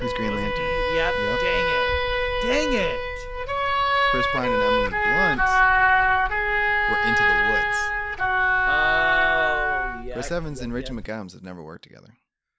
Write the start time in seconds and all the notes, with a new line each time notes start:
0.00 B4
3.47 C#5
4.42 B4
4.91 G#4
5.37 F#4
6.29 G#4
8.18 F#4